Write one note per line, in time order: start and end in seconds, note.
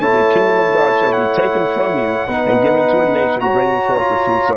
0.00 2.26 A3
0.00 2.28 E4
0.00 2.27 C#5
0.00 1.12 A5
1.12 3.38 F#5
2.27 3.40 B3
2.27 3.40 D#4
2.27 3.40 B4
3.39 3.96 F#4
3.39 4.53 F#4
3.39 4.53 C#5
3.39 4.53 A#5
3.98 4.53 F4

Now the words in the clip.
you, the kingdom of God shall be taken from you and given to a nation, bringing forth the fruits